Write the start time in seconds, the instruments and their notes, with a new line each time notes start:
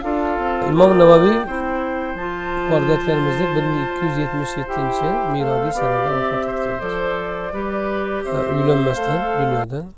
0.00 bassoon D4, clarinet F4, oboe A4, flute F5
0.38 bassoon C4
0.74 bassoon A#3, oboe D5, flute G5
1.46 bassoon C4, clarinet E4, oboe C5
2.14 bassoon F3, clarinet F4, flute A5
3.96 bassoon F4
4.66 bassoon E4, clarinet G4, flute G5
5.38 bassoon A3, clarinet A4, flute F5
5.72 bassoon B3, clarinet G4, oboe D5
6.08 bassoon C4, flute E5
6.46 oboe C5
6.79 bassoon F3, clarinet A4, flute D5
7.52 bassoon G3, clarinet G4, oboe B4
8.24 bassoon C4, oboe C5, flute E5
8.94 bassoon A3, clarinet A4, flute F5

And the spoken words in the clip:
Imom navoiy yuqorida aytganimizdek bir ming ikki yuz yetmish yettinchi milodiy sanada vafot etganlar. Uylanmasdan dunyodan